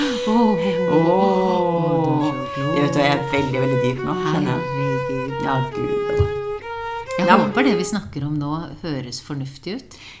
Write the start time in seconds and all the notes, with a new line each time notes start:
0.00 B4
2.20 C#5
3.10 A#4
3.51 B4
3.97 F#4
4.45 B4
5.28 A#4
5.72 G#4
6.61 A#4
7.06 C5
7.52 G#4